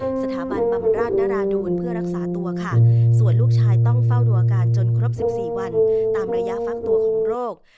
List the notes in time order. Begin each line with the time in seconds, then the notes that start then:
0.00 C4
0.56 A#3
0.82 A3
0.96 A#3
1.12 G3
1.64 F3
2.71 A#2
5.18 A#3
5.72 A3
6.27 A#3
6.83 A3